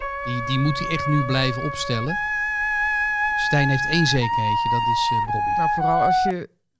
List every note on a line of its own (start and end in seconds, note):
0.00 2.07 C#5
2.07 4.17 G#5
4.20 5.25 A#5
5.26 5.78 G#5
5.78 6.31 F#5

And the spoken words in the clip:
Die, die moet hij echt nu blijven opstellen. Stijn heeft één zekerheidje. Dat is eh Bobby. Nou, vooral als je